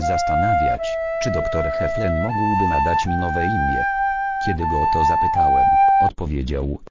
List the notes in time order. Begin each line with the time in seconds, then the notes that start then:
0.00 F5
0.77 E5
2.28 A5
3.05 G5
4.59 A5
5.34 G5